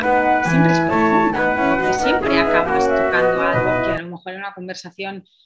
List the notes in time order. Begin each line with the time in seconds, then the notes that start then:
0.00 B3 D#4 B4 F#5
0.45 E3 E4 G#5
0.89 A3 C#5 A5
1.32 B3 D#4 B4 F#5
1.55 C#4 E4
1.76 D#4 F#4
1.99 B3 D#4 A#4
2.21 C#4 E4 G#4 E5
2.43 B3 D#4
2.65 A#3 C#4 F#4 F#5
2.89 E5
3.10 B3 D#5
3.34 C#4
3.52 B2 D#4 B4
3.76 E4